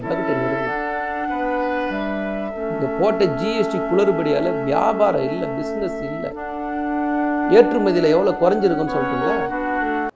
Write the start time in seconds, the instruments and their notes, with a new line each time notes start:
0.00 bassoon C#4, clarinet E4, oboe A4, flute E5
0.63 clarinet D4, bassoon D4, flute F#5
1.29 bassoon B3, oboe B4
1.89 bassoon G3, flute E5
2.50 bassoon A3, clarinet C#4, oboe A4
6.32 clarinet D4, bassoon D4, flute F#5
7.89 flute E5
8.21 flute F#5
8.56 bassoon C#4
8.85 bassoon B3, clarinet C#4, oboe C#5
9.19 bassoon A#3
9.46 bassoon B3, clarinet D4, oboe F#4
9.79 bassoon A3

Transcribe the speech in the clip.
ரூபா கிட்ட நெருங்குது. நீங்கள் போட்ட ஜிஎஸ்டி குளறுபடியால் வியாபாரம் இல்லை பிஸ்னஸ் இல்லை. ஏற்றுமதியில் எவ்வளோ குறைஞ்சிருக்குன்னு சொல்லட்டுங்களா?